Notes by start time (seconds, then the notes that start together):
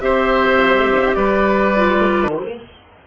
0.00 C4 G4 C5 E5
1.14 G3 B4 D5
1.76 F4